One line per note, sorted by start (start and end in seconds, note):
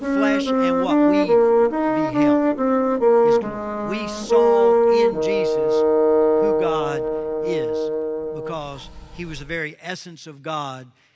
0.00 0.43 C#4
0.44 0.87 C4
0.87 1.27 D4
1.27 1.69 A#3
1.70 2.12 D#4
2.12 2.55 D4
2.56 2.99 C4
2.99 3.40 A#3
3.40 4.26 G#3
4.28 5.11 A#3
5.11 8.54 D#3